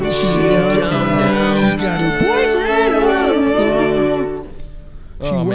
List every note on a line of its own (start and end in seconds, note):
0.00 0.89 D3
0.00 2.66 D4
0.00 0.88 F#4
0.00 0.90 D5
0.90 1.78 G3
0.90 1.76 B4
0.90 1.33 E5
1.33 1.55 F#5
1.55 1.77 G5
1.76 3.55 A3
1.76 4.41 A4
1.76 2.65 F#5
2.66 3.54 C#4
2.66 3.06 E5
3.06 4.39 D5
3.54 4.44 D3
3.54 4.42 F#4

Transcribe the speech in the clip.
she don't know. She's got her boyfriend on the phone. She Oh, man.